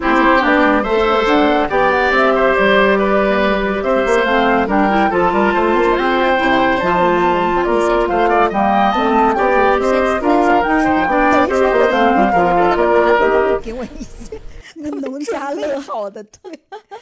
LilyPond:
<<
  \new Staff \with { instrumentName = "flute" } { \time 4/4 \tempo 4 = 141 c''4 d''4 e''4 fis''4 | g''8 fis''8 e''4 d''2~ | d''4 e''4 f''4 g''4 | a''2 g''2 |
a''2 d''4 f''4 | g''4 a''4 g''4 dis''4 | f''4 g''2 dis''4 | f''2 d''4 dis''4 | }
  \new Staff \with { instrumentName = "oboe" } { \time 4/4 g'2 c''2 | d''4. c''4. b'4~ | b'4 c''2 ais'4 | a'8 ais'8 c''2.~ |
c''2 ais'4 c''8 d''8 | dis''2 d''4 c''4 | ais'4. c''8 d''4 c''4~ | c''4 ais'8 a'8 ais'2 | }
  \new Staff \with { instrumentName = "clarinet" } { \time 4/4 e'4 d'4 a'2 | g'1~ | g'2 c'4 d'8 e'8 | f'2. e'4 |
f'1 | ais4 c'4 g'2 | f'4 dis'4 d'4 g'4 | c'4 f'2 g'4 | }
  \new Staff \with { instrumentName = "bassoon" } { \time 4/4 c'4 b4 a4 d'4 | b4 c'4 g2~ | g4 c'8 ais8 a4 g4 | f8 g8 a8 ais8 c'4 c4 |
f2 ais4 a4 | g4 a4 b4 c'4 | d'4 dis'4 b4 c'8 ais8 | a8 g8 f4 ais4 dis4 | }
>>